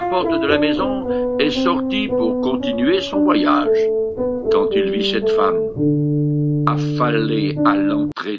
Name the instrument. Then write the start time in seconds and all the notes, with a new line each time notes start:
tuba
0.00 F4
0.23 E4
0.51 D4
0.78 C4
1.03 B3
1.54 C4
2.09 B3
2.60 C#4
3.12 D4
3.63 A3
4.17 B3
4.45 A3
4.70 G3
5.21 A3
5.76 D3
7.56 D4